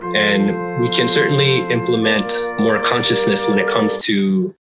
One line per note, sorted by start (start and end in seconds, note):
0.00 2.01 F3
0.00 3.00 F4
0.00 2.02 A4
0.00 2.01 C5
2.01 3.02 A#3
2.01 3.51 A#4
2.01 4.01 D5
3.00 4.01 G3
3.00 4.00 A#3
3.51 4.01 A4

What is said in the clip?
And we can certainly implement more consciousness when it comes to